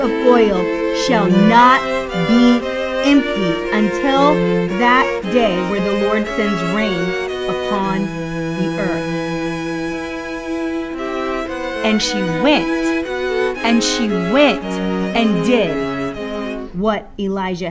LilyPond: <<
  \new Staff \with { instrumentName = "violin" } { \time 4/4 \tempo 4 = 115 a'4 c''4. d''8 e''4 | f''4 dis''4 d''4 c''4~ | c''4 cis''4 dis''2 | e''4 fis''4 dis''4 gis''4~ |
gis''1~ | gis''4 e''4 fis''2 | gis''4 fis''4 gis''8 fis''8 e''4 | dis''2 e''4 dis''4 | }
  \new Staff \with { instrumentName = "violin" } { \time 4/4 e'4 a'4. b'8 c''4 | d''4 c''4 ais'2 | a'4 ais'4 gis'8 ais'8 c''4 | cis''2 b'2~ |
b'1~ | b'4 g'4 c''4 b'4~ | b'4. a'8 gis'2 | ais'4 gis'2~ gis'8 fis'8 | }
  \new Staff \with { instrumentName = "viola" } { \time 4/4 c'4 e'4 f'4 g'4~ | g'2 f'2~ | f'2 dis'4 gis'4~ | gis'4 fis'2 e'4~ |
e'1~ | e'2. dis'4 | e'4 fis'4 dis'4 cis'4~ | cis'4 c'4 cis'4 c'4 | }
  \new Staff \with { instrumentName = "cello" } { \time 4/4 a2 f4 c'4 | b4 c'4 d'8 dis'8 f'4 | f4 ais4 c'4 gis4 | cis'4 ais4 b4 e4~ |
e2. e'4~ | e'4 c'4 b8 a8 b4 | e'4 b4 c'4 cis'4 | fis4 gis4 cis4 gis4 | }
>>